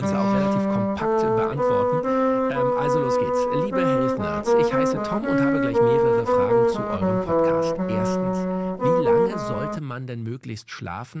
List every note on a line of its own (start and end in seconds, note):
0.00 0.98 G3
0.98 1.49 A3
1.56 2.02 B3
2.02 2.53 C4
2.53 3.67 B3
3.71 4.17 C4
4.17 4.42 G#3
4.44 4.70 A#3
4.70 4.94 C4
4.94 5.20 G#3
5.21 5.72 C#4
5.72 6.23 A#3
6.24 6.47 B3
6.47 6.73 A#3
6.73 6.98 G#3
7.00 7.25 F#3
7.25 7.76 E3
7.77 8.78 F#3
8.78 9.03 B3
9.03 9.28 A#3
9.28 9.78 G#3